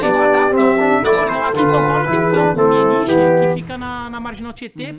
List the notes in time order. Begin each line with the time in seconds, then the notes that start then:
0.00 B3 D4 G4 D5
0.50 C4 E5
0.79 D4
1.03 A3 E4 A4 D5
1.28 C5
1.53 D3 F4 B4
2.06 E3 E4 G#4
2.34 D4
2.54 A3 C4 E4 A4
3.06 E3 B3 G4